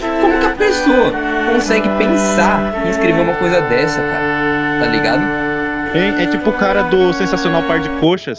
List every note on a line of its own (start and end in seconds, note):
0.00 0.55 C4
0.00 0.56 E4
0.00 0.55 A4
0.00 0.28 E5
0.28 0.55 F#5
0.55 1.10 B3
0.55 2.74 D4
0.55 1.11 B4
0.55 1.11 G5
1.10 1.64 A3
1.10 1.64 F#4
1.10 1.66 F#5
1.64 2.71 G3
1.64 2.73 B4
1.64 3.26 E5
2.71 3.26 A3
2.71 3.29 C#4
2.71 6.41 A4
3.26 5.86 D3
3.26 6.97 D4
3.26 8.03 F#5
5.89 6.40 D4
6.40 6.94 B3
6.40 6.97 B4
6.94 8.03 A#3
6.94 8.04 C#4
6.94 8.04 C#5